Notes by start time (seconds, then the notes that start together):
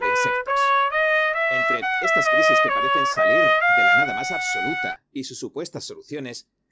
0.00 B4
0.46 C#5
0.90 D#5
1.34 E5
1.81 F#5
2.03 E5
2.25 D#5
2.68 C#5
3.16 D#5
3.61 F5
4.05 F#5